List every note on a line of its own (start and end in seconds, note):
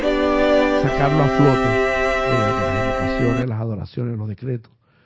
0.00 0.86 B3
0.00 0.87 D4
0.00 3.43 G4
0.00 0.86 D5
0.86 3.43 C4
0.86 3.43 E5